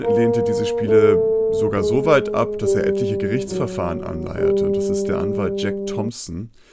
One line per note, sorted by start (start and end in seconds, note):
0.02 0.87 A#3
0.87 1.74 A3
1.75 2.61 G#3
2.61 3.48 G3
3.49 4.36 F#3
4.36 6.09 G3